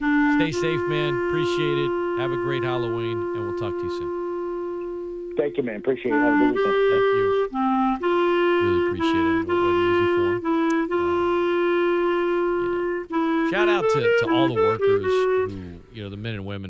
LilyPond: \new Staff \with { instrumentName = "clarinet" } { \time 4/4 \tempo 4 = 124 d'4 f'2.~ | f'1~ | f'1~ | f'8 d'4 g'2 c'8~ |
c'8 f'2 e'4 f'8~ | f'4. e'4 f'4.~ | f'2. e'4 | f'8 a'8 ais'8 e'8 a'8 g'8 fis'4 | }